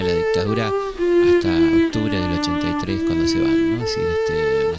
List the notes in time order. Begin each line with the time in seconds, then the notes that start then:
0.00 A4
0.46 G4
0.98 F4
1.43 E4
1.91 D4
2.87 E4
3.79 A4